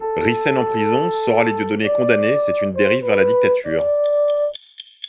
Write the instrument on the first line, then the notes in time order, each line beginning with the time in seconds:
horn
0.00 A4
1.83 D5
2.74 C5
3.01 B4
3.64 D5